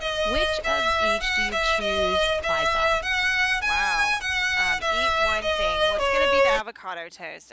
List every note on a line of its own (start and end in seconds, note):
0.00 0.60 D#5
0.64 1.20 E5
1.20 1.50 F#5
1.51 1.80 E5
1.80 2.40 D#5
2.42 3.02 E5
3.02 3.61 F#5
3.61 4.20 G#5
4.20 4.80 F#5
4.81 5.41 E5
5.41 5.98 D#5
5.98 6.58 C#5